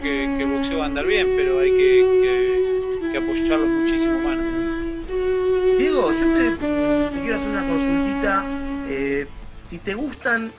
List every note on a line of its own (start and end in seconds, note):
0.00 1.01 C#4
1.01 3.00 F#4
3.00 5.03 E4
5.08 6.06 F#4
6.06 6.56 E4
6.61 7.10 D4
7.10 9.14 C#4